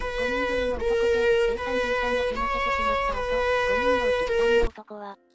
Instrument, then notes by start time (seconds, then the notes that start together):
viola
0.00 B4
0.79 A#4
1.57 B4
2.36 C#5
3.13 B4
4.28 A#4